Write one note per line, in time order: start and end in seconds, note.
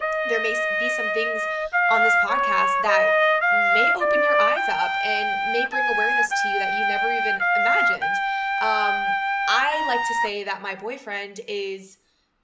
0.00 1.70 D#5
1.71 2.27 F5
2.27 2.84 C#5
2.85 3.40 D#5
3.40 3.97 F5
3.99 4.55 D5
4.55 5.69 G5
5.71 6.28 G#5
6.30 7.39 G5
7.39 7.96 F5
8.00 9.70 G5
9.70 10.28 A#5